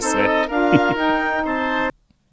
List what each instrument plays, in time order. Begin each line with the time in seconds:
0.00 bassoon C4, saxophone D#4, oboe A4, clarinet C5
0.25 clarinet D#5
0.47 bassoon D4, saxophone F4, oboe A#4, clarinet F5
0.94 bassoon D#4, saxophone D#4, clarinet G5
1.45 bassoon C4, oboe C5, clarinet A5